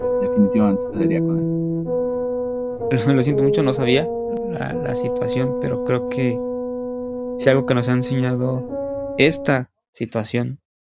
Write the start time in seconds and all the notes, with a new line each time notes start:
0.00 B3
0.95 E3
1.85 B3
2.80 A#3
3.30 G#3
3.75 A#3
4.70 B3
8.68 C#4